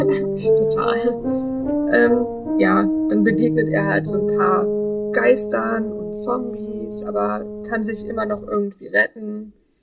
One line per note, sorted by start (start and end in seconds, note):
0.00 0.41 G3
0.42 0.82 A3
0.82 1.22 A#3
1.24 1.64 C4
1.65 2.06 D4
2.06 2.45 A#3
2.45 3.26 D#4
3.26 4.06 D#3
4.06 8.52 G#3